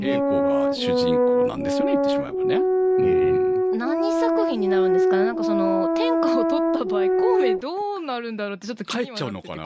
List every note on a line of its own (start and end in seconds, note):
0.00 0.76 C#4
0.76 1.52 B3
1.53 2.29 C#4
2.29 3.81 F#4
3.81 4.55 E4
4.55 5.31 F#4
5.31 6.83 E4
6.83 7.58 F#4